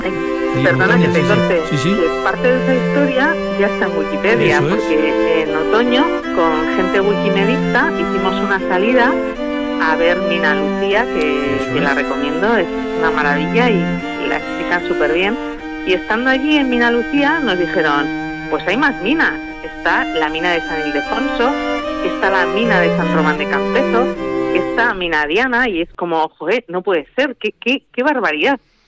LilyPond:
<<
  \new Staff \with { instrumentName = "violin" } { \time 4/4 \tempo 4 = 77 c''4. d''8 e''4 d''4~ | d''2 c''4 d''4 | e''4 d''8 e''16 f''16 e''4 c''4 | d''2 e''2 |
f''1 | g''1~ | g''4. f''8 g''4. f''8 | dis''4 d''8 dis''16 f''16 d''4 c''4 | }
  \new Staff \with { instrumentName = "violin" } { \time 4/4 g'4 a'8 b'8 c''2~ | c''4 b'4 a'4 g'8 f'8 | e'4 a'4 g'4 f'4 | d'4 g'2. |
a'2 ais'2~ | ais'1~ | ais'2. d''4~ | d''8 c''4 b'16 a'16 b'4 g'4 | }
  \new Staff \with { instrumentName = "viola" } { \time 4/4 e'4 f'4 g'4 a'4 | g'4. f'8 e'4 d'4 | c'2 b4 c'4 | b2 c'2~ |
c'2 d'8 dis'8 f'8 d'8 | dis'1~ | dis'2. d'4 | dis'8 g'8 gis'8 d'8 g'8 f'8 e'4 | }
  \new Staff \with { instrumentName = "cello" } { \time 4/4 c'4 f4 c'4 f4 | g2 a4 b4 | c'4 f4 g4 a4 | b4 g4 c'4 b4 |
a4 f4 ais8 c'8 d'8 ais8 | dis'2 dis2~ | dis4 dis'4. d'8 c'8 b8 | c'4 f4 g4 c4 | }
>>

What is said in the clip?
Ay, Perdona que te sí, corte, Sí, sí. que parte de esa historia ya está en Wikipedia, Eso es. porque en otoño con gente wikimedista hicimos una salida a ver Mina Lucía, que, la recomiendo, es, es una maravilla y la explican súper bien. Y estando allí en Mina Lucía nos dijeron, pues hay más minas, está la mina de San Ildefonso, está la mina de San Román de Campezo, está Mina Diana y es como, joder, no puede ser, qué, qué, qué barbaridad.